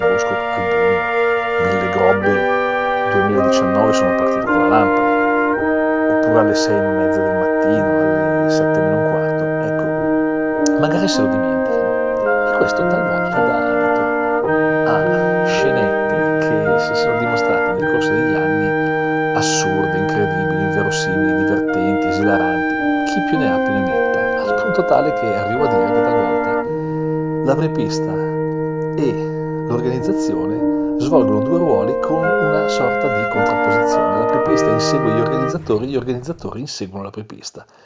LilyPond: <<
  \new Staff \with { instrumentName = "trumpet" } { \time 4/4 \tempo 4 = 54 f''2 g''4 dis''4 | f''4 g''2.~ | g''2. f''4~ | f''4 g''2 f''4 |
g''2.~ g''8 f''8 | g''2 f''2 | g''1~ | g''4 f''4. dis''4. | }
  \new Staff \with { instrumentName = "horn" } { \time 4/4 d''2. c''4 | ais'1~ | ais'2 c''2 | ais'1~ |
ais'1~ | ais'4 c''2 ais'4~ | ais'1 | c''2 ais'2 | }
  \new Staff \with { instrumentName = "trombone" } { \time 4/4 ais'2 g'2 | f'4 dis'2.~ | dis'1 | d'4 dis'2~ dis'8 d'8 |
dis'1~ | dis'2. d'4 | dis'1~ | dis'2 d'4 g'4 | }
  \new Staff \with { instrumentName = "tuba" } { \time 4/4 ais2 b4 c'4 | d'4 dis'2 dis4~ | dis4 dis'8 d'8 c'8 ais8 gis8 f8 | ais4 dis8 f8 g8 dis8 ais4 |
dis2. dis'4~ | dis'8 d'8 c'8 ais8 gis4 ais4 | dis2. dis'8 d'8 | c'8 ais8 gis4 ais4 dis4 | }
>>